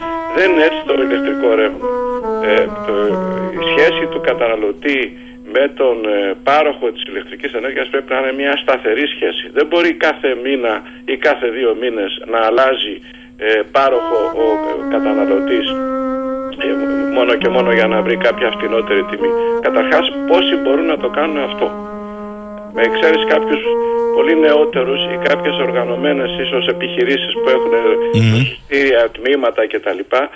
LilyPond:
\new Staff \with { instrumentName = "bassoon" } { \time 4/4 \tempo 4 = 68 e'8 dis'8 cis'4 b8 a8 gis8 fis8 | e4 b2.~ | b1~ | b2.~ b8. e'16~ |
e'16 dis'8 cis'4 c'4 cis'4 fis16~ | fis8. gis4 ais8 c'8 cis'4 gis16~ | gis4.~ gis16 a4 ais4~ ais16 | f2. ais4 | }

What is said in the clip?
Δεν είναι έτσι το ηλεκτρικό ρεύμα. Ε, το, η σχέση του καταναλωτή με τον ε, πάροχο της ηλεκτρικής ενέργειας πρέπει να είναι μια σταθερή σχέση. Δεν μπορεί κάθε μήνα ή κάθε δύο μήνες να αλλάζει ε, πάροχο ο ε, καταναλωτής μόνο και μόνο για να βρει κάποια φτηνότερη τιμή. Καταρχάς πόσοι μπορούν να το κάνουν αυτό. Με εξαίρεση κάποιους πολύ νεότερους ή κάποιες οργανωμένες ίσως επιχειρήσεις που έχουν mm. τμήματα κτλ.